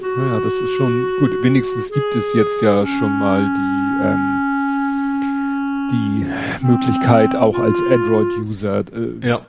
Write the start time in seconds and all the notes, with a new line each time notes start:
0.00 F#4
1.89 G#4
2.79 C#4
6.59 C4
7.50 F4